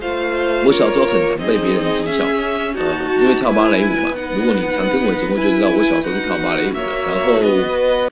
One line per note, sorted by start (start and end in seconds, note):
0.00 0.70 A3
0.00 1.39 F4
0.00 0.68 C5
0.00 0.69 F5
0.68 1.38 A#3
0.68 1.37 A#4
0.68 1.37 C#5
1.38 2.06 C4
1.38 2.08 D#4
1.38 2.74 G#4
1.38 2.05 D#5
2.05 2.74 C#4
2.05 2.78 C#4
2.05 2.74 E5
2.74 3.43 D#4
2.74 3.43 F#4
2.74 3.44 F#4
2.74 3.45 A5
3.44 4.13 E4
3.44 3.98 E4
3.44 6.74 B4
3.44 4.15 G#5
3.99 5.36 B3
4.15 5.34 D#4
4.15 5.36 F#5
5.34 6.03 E4
5.34 6.02 E4
5.34 6.03 G#5
6.02 6.71 D#4
6.02 8.08 F#4
6.02 6.72 F#5
6.72 7.41 A#3
6.72 7.42 C#5
6.72 7.41 E5
7.41 8.08 B3
7.41 8.08 B4
7.41 8.08 D#5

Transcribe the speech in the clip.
我小时候很常被别人讥笑，呃，因为跳芭蕾舞嘛。如果你常听我的节目，就知道我小时候是跳芭蕾舞的。然后